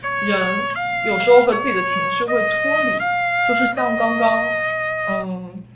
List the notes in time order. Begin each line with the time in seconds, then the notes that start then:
0.02 C#5
0.74 F5
1.51 C#5
2.27 D#5
2.99 F5
3.75 D#5